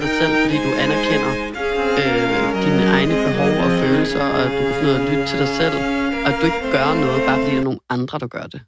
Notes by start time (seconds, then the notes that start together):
0.00 D#4 A#4 G5
0.49 G#3 C5 G#5
1.54 C#4 G#4 F5
1.76 C4
2.04 A#3 A#4
2.29 G#3
2.53 F#3 D#5
3.05 G#3 C4 G#4
3.31 F#3 A#3
3.57 F3 C4
3.81 D#3
4.06 C#3 C#4 F5
5.62 C#4
6.11 A#3 A#4
6.60 A3 C4 C5